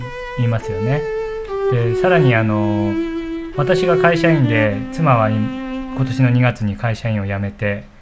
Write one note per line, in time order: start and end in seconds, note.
0.00 0.57 B4
0.61 1.48 A4
1.48 1.77 G4
1.79 2.34 F#4
2.34 3.52 E4
3.53 4.12 F#4
4.12 4.41 E4
4.41 4.68 D4
4.68 6.44 C4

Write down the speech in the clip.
言いますよね。でさらにあの 私が会社員で妻は今年の2月に会社員を辞めて